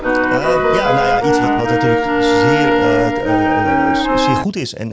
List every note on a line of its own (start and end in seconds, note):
0.00 0.41 B2
0.00 0.39 D#4
0.00 0.40 F#4
0.00 0.42 B4
0.39 0.62 B3
0.39 0.80 F#4
0.39 1.20 B4
0.39 0.82 D#5
0.62 0.80 A#3
0.80 1.19 G#3
0.80 1.22 G#4
0.80 1.21 F5
1.19 1.39 A#3
1.19 1.61 D4
1.19 4.03 A#4
1.19 1.61 F#5
1.42 1.61 G#3
1.61 3.22 A#3
1.61 2.01 D#4
1.61 3.24 F5
2.04 3.22 D4
3.22 4.42 D#4
3.22 3.63 D#4
3.22 4.02 G5
3.63 4.04 C#4
4.02 4.44 C4
4.02 4.43 C5
4.02 4.43 G#5